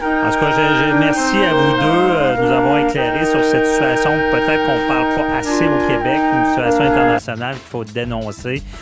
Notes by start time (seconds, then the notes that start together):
0.00 D#4 A#4 G5
0.89 D4
1.15 C4 C5
1.47 A#3
1.76 G#3 F5
2.33 A#3 D4 A#4
2.93 D#3 D#4 G5
4.85 D#4
5.43 D4 F4 G#5
6.01 D#4 G5
6.61 A#3 D4 F5
6.89 G#4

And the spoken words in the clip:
En tout cas, je, merci à vous deux euh, de nous avoir éclairé sur cette situation. Peut-être qu'on ne parle pas assez au Québec, une situation internationale qu'il faut dénoncer.